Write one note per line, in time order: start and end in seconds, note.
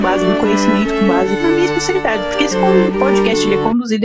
0.00 0.19 B3
0.00 0.81 D4
0.00 0.41 F#4
0.00 0.42 D5
0.19 0.40 A3
0.40 0.81 G3
0.40 0.84 B4
0.40 1.25 E5
0.81 1.24 A3
0.81 1.23 C#4
0.81 2.29 A4
1.25 2.09 D3
1.25 3.73 D4
1.25 2.07 F#5
2.10 2.50 A#3
2.10 2.49 D5
2.32 2.52 G4
2.49 2.91 F#3
2.49 2.93 A4
2.49 2.90 C5
2.91 3.32 G3
2.91 3.32 G4
2.91 3.29 A#4
3.29 3.73 D3
3.29 3.73 F#4
3.29 3.71 A4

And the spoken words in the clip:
base no conhecimento, com base na minha especialidade. Porque esse podcast ele é conduzido